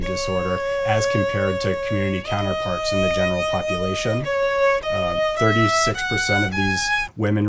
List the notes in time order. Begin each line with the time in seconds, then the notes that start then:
0.02 C#5
2.24 D#5
4.24 C#5
4.82 D#5
5.36 E5
5.94 F#5
6.52 G#5